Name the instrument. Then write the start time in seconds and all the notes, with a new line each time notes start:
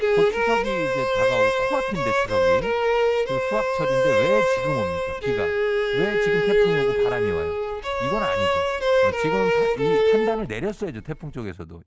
violin
0.00 G#4
0.32 A#4
0.64 C5
1.94 C#5
2.28 C5
2.61 A#4
3.25 C5
5.20 G#4
7.83 C#5
8.80 C5
9.12 A#4
9.77 A4